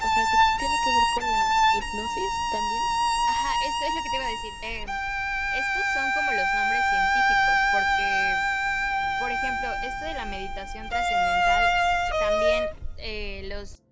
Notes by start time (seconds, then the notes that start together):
0.00 A5
0.58 A#5
1.20 A5
1.80 A#5
4.87 G5
10.90 F5
12.10 D#5